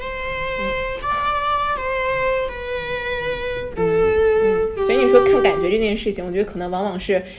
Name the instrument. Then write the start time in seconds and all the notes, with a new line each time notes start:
viola
0.00 C5
1.02 D5
1.77 C5
2.49 B4
3.76 A4
4.76 G4